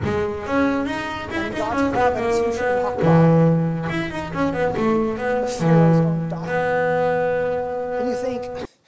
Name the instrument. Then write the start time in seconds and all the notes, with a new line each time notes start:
double bass
0.04 G#3
0.46 C#4
0.85 D#4
1.30 E4
1.52 D#4
1.71 C#4
1.95 B3
2.16 A#3
2.56 B3
3.02 E3
3.89 E4
4.10 D#4
4.33 C#4
4.53 B3
4.76 A3
5.17 B3
5.60 E3
6.46 B3